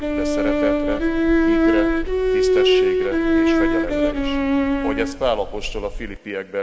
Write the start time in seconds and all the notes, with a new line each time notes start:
0.00 D4
1.00 E4
2.06 F#4
3.10 E4
3.88 D4
4.13 C#4